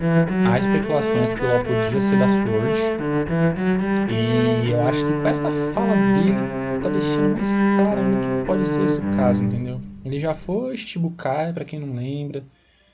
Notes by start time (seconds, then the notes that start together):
0.00 E3
0.29 F#3
0.57 G3
0.83 A3
1.38 B3
1.65 A3
1.93 G3
2.46 A3
2.99 D3
3.28 E3
3.56 F#3
3.80 G3
4.11 A3
4.67 D3
5.74 G3
6.26 C3
6.82 D3
7.39 G3
7.90 C3
8.48 D3
9.01 G2